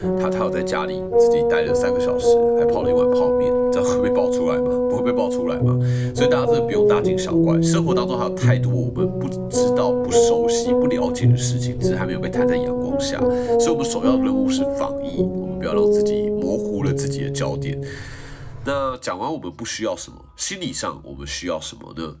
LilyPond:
\new Staff \with { instrumentName = "tuba" } { \time 4/4 \tempo 4 = 107 fis2 ais4 b4 | ais4 b2.~ | b2 b,4 b8 ais8 | gis8 fis8 e4 fis4 b,4 |
fis4 b4 ais4 b4 | b,4 fis4 b4 cis'8 b8 | ais4 c'4 cis'4 fis4 | gis2 cis2 | }